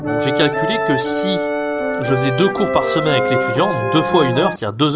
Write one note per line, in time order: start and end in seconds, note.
0.00 0.50 D4
0.00 2.05 A4
0.00 0.52 D5
0.00 0.53 F#5
0.52 1.02 C#4
0.52 1.03 E5
0.52 1.03 A5
1.02 1.78 D4
1.02 2.56 D5
1.02 2.02 F#5
1.78 2.04 C4
2.02 2.55 B3
2.02 3.02 G4
2.02 2.53 G5
2.55 2.80 C4
2.55 4.56 C5
2.55 3.06 E5
2.80 3.06 A#3
3.02 3.30 G#3
3.02 3.53 C4
3.02 3.56 F5
3.30 3.55 G3
3.55 3.80 F3
3.55 4.33 F4
3.55 4.56 G#5
3.80 4.05 G3
4.07 4.56 F3
4.33 4.56 D#4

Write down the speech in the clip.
Donc j'ai calculé que si je faisais deux cours par semaine avec l'étudiant, donc deux fois une heure, c'est-à-dire deux